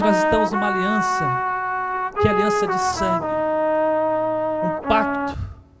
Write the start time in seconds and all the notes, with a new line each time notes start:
0.00 D#4
0.52 F#4
2.16 G#4
2.68 F#4
2.96 E4
3.21 D#4
4.83 C#4